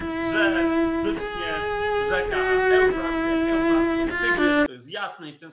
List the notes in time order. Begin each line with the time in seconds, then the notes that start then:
0.00 E4
1.18 G#4
2.31 F#4
2.91 E4
4.10 F4
4.37 D4